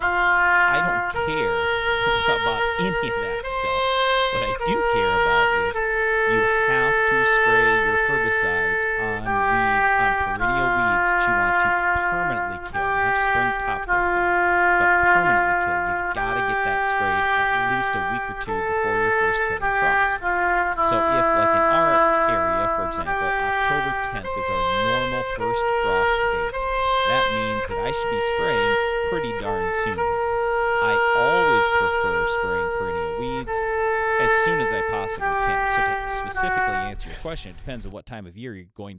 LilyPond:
\new Staff \with { instrumentName = "oboe" } { \time 4/4 \tempo 4 = 52 f'4 ais'2 c''4 | ais'4 a'2. | g'4 f'2 g'4 | f'2 g'2 |
a'4 g'8 f'8 e'2 | g'4 c''4 ais'4 c''4 | ais'4. a'8 ais'2~ | ais'4 a'4. g'4 fis'8 | }